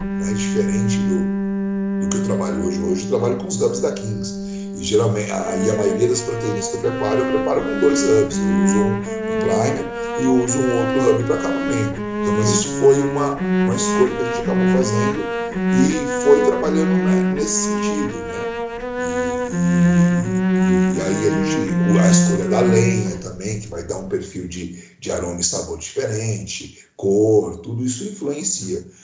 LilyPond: \new Staff \with { instrumentName = "cello" } { \time 4/4 \tempo 4 = 83 g1~ | g2.~ g8 a8~ | a8 ais4 c'4 cis'4 g8~ | g8 a4 ais4 c'4 cis'8~ |
cis'8 gis4 cis4 fis8 gis8 ais8 | fis8 gis8 ais8 fis8 b4 fis4 | gis4 ais4 b4 f4 | fis4 dis4 f4 fis4 | }